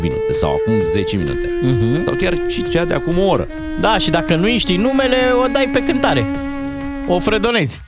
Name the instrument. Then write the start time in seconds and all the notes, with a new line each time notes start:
viola
0.00 A4
1.17 F4
3.47 D#4
4.61 C#4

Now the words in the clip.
minute sau acum 10 minute. Uh-huh. Sau chiar și cea de acum o oră. Da, și dacă nu știi numele, o dai pe cântare. O fredonezi.